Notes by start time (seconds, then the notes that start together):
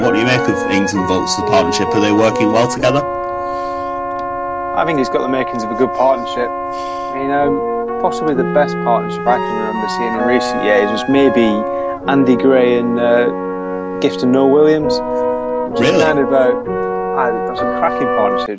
0.00 A#3 C#4 A#4 F#5
0.46 B4 G#5
0.94 F#3 F#4 C#5 A#5
1.39 G#3
1.85 A#3
2.31 B3
2.78 C#4 F4 G#5
7.42 A#3
7.87 F#4
8.33 F3 G#4
9.25 F#3 A#5
9.73 F#4
10.14 B3 D#5 G#5
11.08 C#4 F4 C#5
11.54 F#5
12.02 F#3 C#4 A#4
14.77 B3 D#4 B4
15.70 A#3 C#4 C#5
16.17 B4
16.62 F#3 F#4 A#4
17.55 B3 B4 D5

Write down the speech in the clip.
What do you make of Ings and Vokes, the partnership? Are they working well together? I think he's got the makings of a good partnership. I mean, um, possibly the best partnership I can remember seeing in recent years was maybe Andy Gray and uh, Gifton Noel Williams, which really? was kind of a that was a cracking partnership.